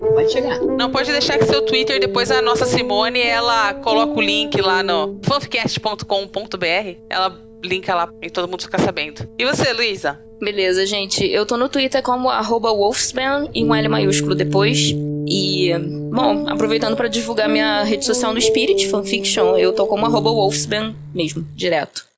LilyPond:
\new Staff \with { instrumentName = "tuba" } { \time 4/4 \tempo 4 = 93 a8 b8 c'8 b8 a4 g8 a8 | b4 cis'4 d'4 g4 | a1~ | a1~ |
a1~ | a4 d2.~ | d4 d'4 cis'4 d'8 cis'8 | b8 a8 g4 a4 d4 | }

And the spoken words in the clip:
Pode chegar. Não, pode deixar que seu Twitter, depois a nossa Simone, ela coloca o link lá no fanficast.com.br. Ela linka lá e todo mundo fica sabendo. E você, Luísa? Beleza, gente. Eu tô no Twitter como arroba Wolfsman, e um L maiúsculo depois. E, bom, aproveitando para divulgar minha rede social no Spirit Fanfiction, eu tô como arroba Wolfsman mesmo, direto.